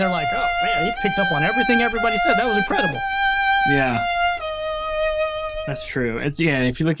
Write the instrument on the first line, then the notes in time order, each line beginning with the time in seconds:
violin
0.00 F5
0.95 G5
1.95 F5
2.44 G5
2.71 G#5
2.93 G5
3.92 F5
4.40 D#5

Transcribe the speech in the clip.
they're like, oh man, he picked up on everything everybody said. That was incredible. Yeah. That's true. It's yeah. If you look